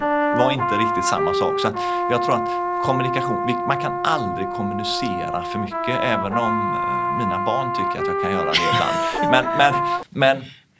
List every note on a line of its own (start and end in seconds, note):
0.00 0.57 D4
0.59 1.16 F4
1.16 1.73 G4
1.73 5.70 F4
5.70 6.28 E4
6.32 7.98 F4
7.98 8.55 G4
8.56 8.84 F4
8.84 9.12 E4
9.16 9.42 D4
9.42 9.70 E4
9.70 9.99 F4